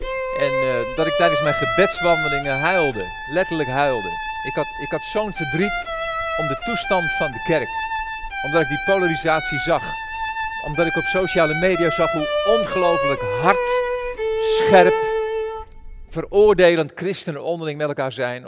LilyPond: \new Staff \with { instrumentName = "violin" } { \time 4/4 \tempo 4 = 123 c''2 d''4 e''4 | f''4 g''4 a''2~ | a''2. g''8 f''8 | e''4. f''8 g''4 a''4~ |
a''4 g''2 fis''4 | a''2 g''4 fis''4 | e''4 d''4 cis''4 b'4~ | b'4 a'2. | }